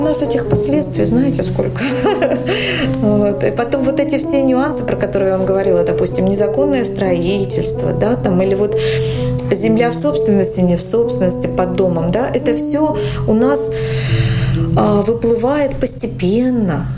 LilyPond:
\new Staff \with { instrumentName = "tuba" } { \time 4/4 \tempo 4 = 128 b8 ais8 gis8 fis8 e4 fis4 | b2 c'4 cis'4 | dis'4 e'4 b4 cis'8 b8 | a4 b8 a8 g4 c'8 b8 |
a8 b4 c'8 b8 a4 b8~ | b8 e4 a4 fis4 b8~ | b4. cis'4 d'4 gis8~ | gis8 a4. a,4 e4 | }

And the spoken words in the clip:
нас этих последствий, знаете, сколько. вот. И потом вот эти все нюансы, про которые я вам говорила, допустим, незаконное незаконное строительство, да, там, или вот земля в собственности, не в собственности под домом, да, это все у нас выплывает постепенно,